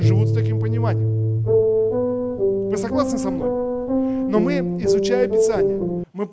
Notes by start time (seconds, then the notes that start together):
0.00 A2
1.46 A3
1.90 B3
2.38 G3
2.90 C4
3.40 B3
3.87 C4
4.34 F3
4.83 G3
5.29 A3
5.55 G3
5.80 F3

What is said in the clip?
живут с таким пониманием. Вы согласны со мной? Но мы, изучая Писание, мы,